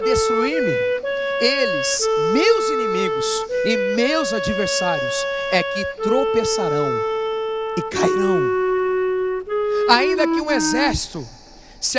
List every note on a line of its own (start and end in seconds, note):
0.00 0.50 A4
0.50 1.00 B4
1.02 1.99 C#5
1.99 3.48 A4
3.48 3.98 B4
3.98 5.96 C#5
5.97 7.93 A4
7.93 9.42 F#4
9.46 9.95 G#4
9.95 10.16 F#4
10.16 10.41 E4
10.44 10.93 D#4